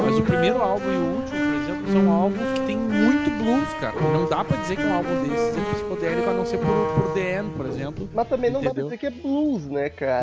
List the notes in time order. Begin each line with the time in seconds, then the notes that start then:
0.00 A3
0.27 B3
0.78 C4
1.30 D4
1.84 G3
2.37 C4
2.91 D4
3.42 D#4
4.00 D#3
4.48 D#4
4.75 D4
5.03 C4
5.28 A#3
5.55 G#3
6.10 A#3
6.63 D#3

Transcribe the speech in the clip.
Mas o primeiro álbum e o último, por exemplo, são álbuns que tem muito blues, cara. E não dá pra dizer que um álbum desses é psicodélico, a não ser por, por The End, por exemplo. Mas também não dá pra dizer que é blues, né, cara?